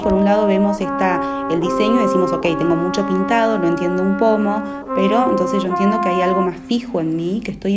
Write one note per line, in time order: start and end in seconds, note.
0.00 0.79 D#4
0.79 1.60 C#4
1.62 2.43 C4
2.45 4.85 C#4
4.85 5.66 C4
5.69 6.50 F4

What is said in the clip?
Por un lado vemos esta, el diseño y decimos, ok, tengo mucho pintado, no entiendo un pomo, pero entonces yo entiendo que hay algo más fijo en mí que estoy